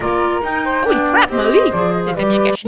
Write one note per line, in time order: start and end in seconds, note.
0.00 0.41 A#3
0.00 0.42 F4
0.00 0.64 A#4
0.00 0.41 D5
0.42 0.84 D#4
0.42 0.85 D#4
0.42 1.29 G5
0.64 0.85 C5
0.84 1.28 B3
0.84 1.27 D4
0.84 1.28 D5
1.28 1.71 C4
1.28 1.71 G4
1.28 2.15 C5
1.28 1.71 D#5
1.71 2.15 F3
1.71 2.15 G#4
1.71 1.92 D5
1.92 2.02 D#5
2.06 2.15 F5
2.15 2.55 G3
2.15 2.55 G4
2.15 2.55 B4
2.15 2.55 D5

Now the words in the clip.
Holy crap, Molly! T'étais bien caché.